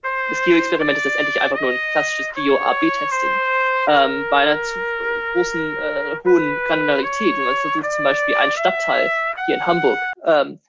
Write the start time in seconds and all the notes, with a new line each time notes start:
0.03 C5
0.79 D5
1.54 D#5
2.35 C#5
3.11 C5
3.87 A#4
6.25 B4
7.02 C#5
7.82 D5
8.56 E5
9.36 F#5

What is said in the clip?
das Geo-Experiment ist letztendlich einfach nur ein klassisches Geo-A-B-Testing. Ähm, bei einer zu großen, äh, hohen Granularität, wenn man versucht, zum Beispiel einen Stadtteil hier in Hamburg ähm,